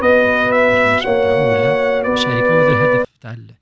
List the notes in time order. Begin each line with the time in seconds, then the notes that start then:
0.00 B3 F#4 B4 D#5
0.51 E5
1.00 A#3 C#5 F#5
2.03 B3 B4 D5